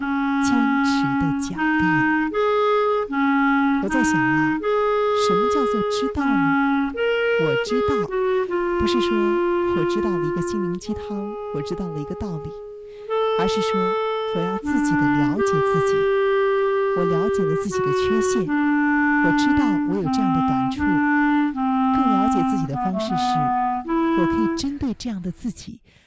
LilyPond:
\new Staff \with { instrumentName = "clarinet" } { \time 4/4 \tempo 4 = 78 cis'2 dis'4 gis'4 | cis'4 dis'4 gis'2 | cis'4 ais'4 gis'8 fis'8 f'4~ | f'2 gis'2~ |
gis'4 a'2 d'4 | g'2. fis'4 | d'2 c'4 d'4 | c'4. b16 a16 b4 e'4 | }